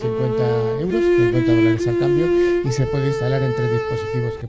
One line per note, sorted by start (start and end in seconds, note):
0.00 0.87 A3
0.90 1.33 F4
1.33 1.77 E4
1.78 2.65 F4
2.65 4.41 A4